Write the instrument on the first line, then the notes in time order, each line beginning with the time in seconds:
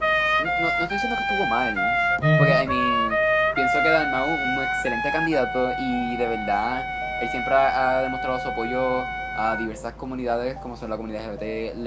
trumpet
0.00 D#5
0.44 F5
0.89 G5
1.75 F5
2.21 D#5
2.67 C#5
3.09 D#5
3.55 F5
3.98 F#5
4.84 G#5
5.31 F#5